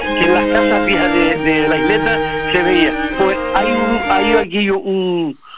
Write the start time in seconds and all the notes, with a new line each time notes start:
0.00 D#4 C5 G#5
0.06 G#3
0.49 F5
0.89 A#3 D4 A#4
1.33 D#3 D#4 G5
2.65 D#4
2.92 D4
3.11 C4 C5
3.33 A#3
3.56 G#3 F5
4.00 A#3 D4 A#4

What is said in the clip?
que en las casas viejas de, la isleta se veía. Pues hay un, hay aquí un,